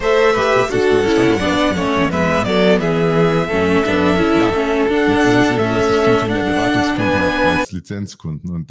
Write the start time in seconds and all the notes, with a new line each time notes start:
0.00 A3 A4 C5 E5
0.33 G4 B4
0.69 D4 F#4 A4 F#5
1.03 C#4 E4
1.38 B3 D4 D5
1.74 A3 C#4 C#5
2.10 G#3 B3 B4 E5
2.44 F#3 A4 D5
2.79 E3 G#4 E5
3.47 A3 C#4 A4
3.84 B3 D4
4.14 C#4 E4
4.51 A3 C#4
4.88 D4 F#5
5.58 A3 C#4 E5
6.27 D4 F#5
6.96 B3 B4 G#5